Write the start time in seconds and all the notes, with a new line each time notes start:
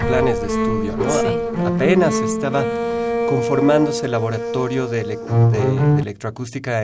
0.00 A#3
0.47 A3
1.04 A#3
1.54 F3
1.78 G3
2.01 A3
2.51 A#3
5.28 A#2
5.58 C3
5.78 D3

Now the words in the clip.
planes de estudio, ¿no? apenas estaba conformándose el laboratorio de, electroacústica